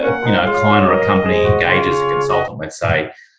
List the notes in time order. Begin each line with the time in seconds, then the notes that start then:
0.00 A#3 C#4 A#4 F#5
0.25 D#4 C5
0.44 G#3 F4 C#5 F5
0.82 F#3 A#4 D#5
1.06 C5
1.15 A#4
1.23 G#3 G#4 C5
1.43 F#4
1.64 C#3 F4 G#4 C#5
2.28 F#4 D#5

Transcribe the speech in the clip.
you know a client or a company engages a consultant, let's say,